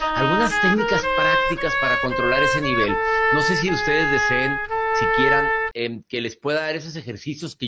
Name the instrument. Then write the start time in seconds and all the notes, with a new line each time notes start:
oboe
0.00 D#4
0.50 G#4
0.77 A#4
1.02 C5
1.56 C#5
2.09 C5
2.61 C#5
2.87 A4
3.66 G#4
4.69 A4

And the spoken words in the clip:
algunas técnicas prácticas para controlar ese nivel. No sé si ustedes deseen, si quieran, Em, que les pueda dar esos ejercicios que